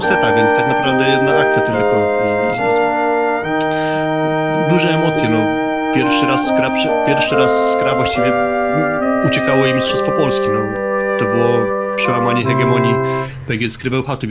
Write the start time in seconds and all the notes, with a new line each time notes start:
0.00 A#3 D4 A#4 G5
0.83 C4 D#4 G4
1.28 A#3
1.71 G#3 C5 F5
2.57 A#3 D4 A#4
3.41 D#3 D#4 G5
5.16 D#4
6.01 D4 F4
6.44 C4 D#4 D#5
6.86 A#3 D4
7.27 A3 C4 F5
8.13 B3 G4 D5
8.99 C4 D#5
9.45 C5
9.87 G3 D5
10.71 B4
12.02 F4
12.41 C3 E4 G4 C5